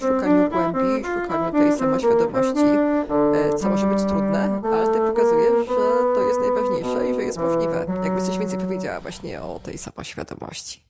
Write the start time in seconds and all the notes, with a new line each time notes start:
0.00 C4
0.24 D4
0.50 E4
0.73 C4
1.03 F4
1.28 E4
1.52 D4
1.78 C4
2.01 A#3
2.33 C4
2.53 D4
3.08 D3
3.60 G3
4.62 A3
5.13 A#3
5.66 B3
6.80 B2
7.35 E3
7.86 F#3